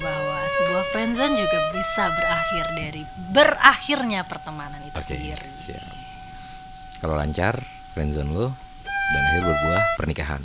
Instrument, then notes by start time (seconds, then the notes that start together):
violin
0.00 C#5
1.15 D#5
1.73 E5
2.85 F#5
8.85 G5
9.42 E5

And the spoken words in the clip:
bahwa sebuah friendzone juga bisa berakhir dari berakhirnya pertemanan itu Oke, sendiri. siap. Kalau lancar, friendzone lo dan akhir berbuah pernikahan.